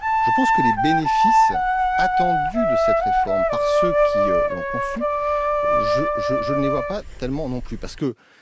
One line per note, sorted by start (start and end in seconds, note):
0.00 0.74 A5
0.76 1.01 G5
1.04 1.51 A5
1.51 2.51 F#5
2.54 3.00 E5
3.00 3.25 F#5
3.26 3.49 E5
3.49 4.48 D5
4.48 4.98 C#5
4.99 6.97 D5